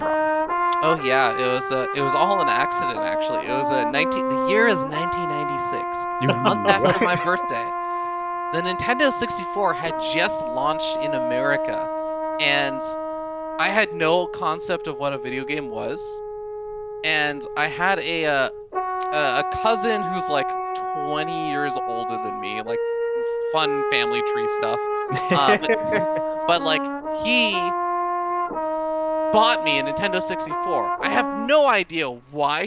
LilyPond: \new Staff \with { instrumentName = "trombone" } { \time 4/4 \tempo 4 = 61 dis'8 f'8 g'4 f'4 dis'8 d'8 | c'4 f'2.~ | f'2 dis'2~ | dis'2 gis'2~ |
gis'2. fis'4~ | fis'2. ais'4 | gis'4. fis'8 dis'4 cis'8 dis'8 | f'4 dis'2 f'8 cis'8 | }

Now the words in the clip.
from? Oh yeah, it was uh, it was all an accident actually. It was a 19 the year is 1996. It was a month after my birthday the Nintendo 64 had just launched in America, and I had no concept of what a video game was. And I had a uh, a cousin who's like 20 years older than me, like fun family tree stuff. Uh, but, but like he bought me a Nintendo 64. I have no idea why